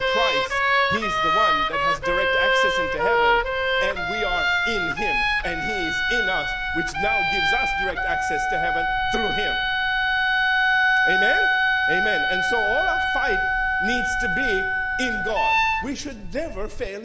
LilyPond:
\new Staff \with { instrumentName = "oboe" } { \time 4/4 \tempo 4 = 121 c''4 cis''4 dis''4. cis''8 | c''2 ais'4 c''4 | f''2 gis''4 fis''4~ | fis''2 g''2 |
fis''1~ | fis''1~ | fis''1~ | fis''2. a''4 | }